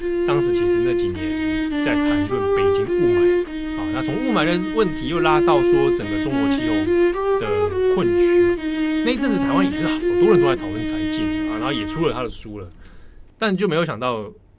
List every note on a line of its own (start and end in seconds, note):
0.00 1.14 F4
1.15 1.70 D#4
1.70 2.28 D4
2.28 2.85 G4
2.87 3.44 F4
3.46 5.14 D#4
5.14 6.00 F4
6.02 6.29 D#4
6.29 6.57 C#4
6.57 6.85 D#4
6.85 7.14 F4
7.14 7.42 G4
7.43 7.71 G#4
7.71 7.99 F#4
8.00 8.57 F4
8.57 9.14 D#4
9.18 9.71 C#4
9.71 9.99 D#4
10.00 10.57 F4
10.57 12.28 D#4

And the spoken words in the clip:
当时其实那几年在谈论北京雾霾。啊，那从雾霾的问题又拉到说整个中国气候的困局嘛。那一阵子台湾也是好多人都在讨论柴静啊，然后也出了他的书了，但就没有想到